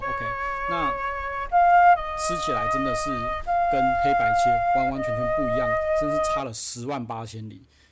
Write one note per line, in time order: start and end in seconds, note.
0.00 1.48 C#5
1.51 1.95 F5
1.95 3.43 D#5
3.46 4.93 F5
4.94 6.40 D#5